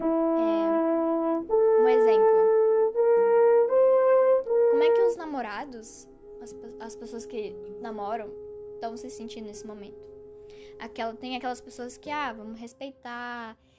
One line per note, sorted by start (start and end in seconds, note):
0.00 1.46 E4
1.49 2.95 A4
2.95 3.68 A#4
3.68 4.42 C5
4.45 5.16 A#4
5.16 12.57 G#4